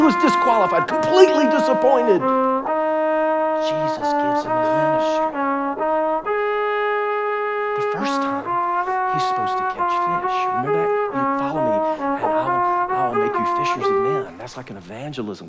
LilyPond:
\new Staff \with { instrumentName = "trombone" } { \time 4/4 \tempo 4 = 135 f'2 dis'2~ | dis'4 c'4 dis'2~ | dis'4 d'4 dis'2 | cis'4 dis'4 gis'2~ |
gis'2 cis'4 f'4 | fis'2 f'4 fis'4 | gis'4 cis'4 dis'4 cis'8 dis'8 | f'4 fis'8 gis'8 f'4 g'4 | }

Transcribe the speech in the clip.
was disqualified, completely disappointed, Jesus gives him a ministry. The first time, he's supposed to catch fish. Remember that? You follow me, and I will, I will make you fishers of men. That's like an evangelism.